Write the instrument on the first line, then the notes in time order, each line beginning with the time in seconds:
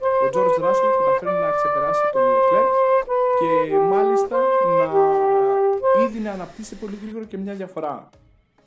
saxophone
0.00 C5
0.31 B4
0.59 C5
1.24 D5
2.12 C5
3.06 B4
3.66 G4
4.31 C5
4.88 G4
5.80 C5